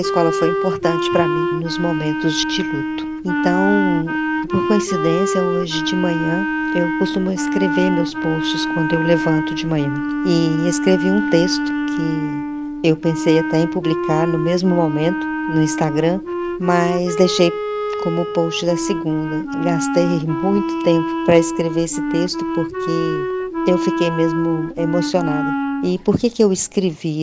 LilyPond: \new Staff \with { instrumentName = "clarinet" } { \time 4/4 \tempo 4 = 74 g'4 f'4 dis'2 | d'4 dis'8 f'8 g'4 dis'4~ | dis'4 d'4 dis'2 | d'1 |
dis'4 f'4 dis'2 | f'8 fis'8 gis'2 e'8 dis'8 | cis'4 e'2 d'8 e'8 | fis'4 e'4. d'8 cis'4 | }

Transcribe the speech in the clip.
escola foi importante para mim nos momentos de luto. Então, por coincidência, hoje de manhã eu costumo escrever meus posts quando eu levanto de manhã. E escrevi um texto que Eu pensei até em publicar no mesmo momento no Instagram, mas deixei como post da segunda. Gastei muito tempo para escrever esse texto porque eu fiquei mesmo emocionada. E por que, que eu escrevi